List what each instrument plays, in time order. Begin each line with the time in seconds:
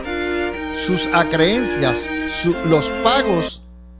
0.00 cello D4, violin A#4 F5
0.06 viola F4
0.52 viola D#4, cello D#4, violin G5
1.51 cello D4, viola F4, violin G#5
2.00 cello D#4, viola D#4, violin G5
2.49 cello A3, viola C4, violin C5 F5
3.25 violin D#5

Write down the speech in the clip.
sus acreencias, los pagos